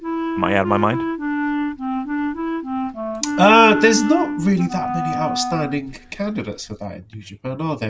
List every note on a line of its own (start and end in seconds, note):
0.00 0.58 E4
0.61 0.88 F4
0.88 1.17 E4
1.17 1.75 D4
1.76 2.05 C4
2.05 2.34 D4
2.34 2.62 E4
2.62 2.91 C4
2.93 3.21 A3
3.21 4.52 D4
4.54 4.67 C4
4.67 5.84 B3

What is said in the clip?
Am I out of my mind? Uh, there's not really that many outstanding candidates for that in New Japan, are there?